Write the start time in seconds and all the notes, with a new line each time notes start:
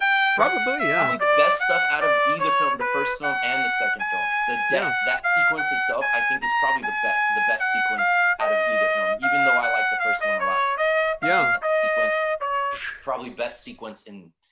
0.00 G5
0.39 F#5
0.79 E5
1.19 D5
1.59 F#5
2.00 D5
2.38 C#5
2.79 B4
3.22 F#5
3.99 G#5
4.80 F#5
5.23 F5
5.56 F#5
6.00 G#5
6.41 A#5
6.81 G#5
7.59 F#5
7.97 F5
8.39 D#5
9.22 F5
9.62 F#5
9.99 F5
10.20 D#5
10.39 C#5
10.77 D#5
11.21 F5
11.62 D#5
12.40 C#5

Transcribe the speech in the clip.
Probably yeah. Probably the best stuff out of either film the first film and the second film. The death yeah. that sequence itself i think is probably the best the best sequence out of either film even though i like the first one a lot yeah. Sequence, probably best sequence in